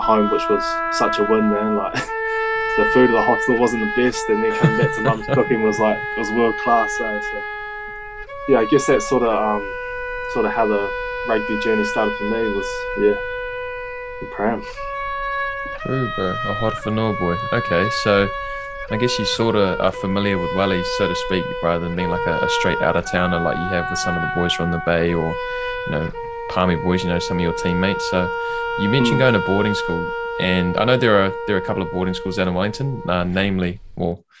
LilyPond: \new Staff \with { instrumentName = "oboe" } { \time 4/4 \tempo 4 = 58 e'2 a'4. gis'8 | a'4 gis'2. | cis''4 b'2.~ | b'2~ b'16 cis''4 dis''8.~ |
dis''16 cis''2 b'8 ais'8 b'8.~ | b'4~ b'16 ais'4 fis'4.~ fis'16~ | fis'16 b'4 ais'2~ ais'8.~ | ais'1 | }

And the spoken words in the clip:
home, which was such a win, man. Like the food of the hostel wasn't the best, and then coming back to mum's cooking was like it was world class. So, so yeah, I guess that's sort of um sort of how the rugby journey started for me was yeah, in Pram. True, bro. A hot for no boy. Okay, so I guess you sort of are familiar with wellies, so to speak, rather than being like a, a straight out of towner like you have with some of the boys from the Bay or, you know, Palmy boys, you know, some of your teammates. So you mentioned mm. going to boarding school, and I know there are there are a couple of boarding schools out in Wellington, uh, namely, well,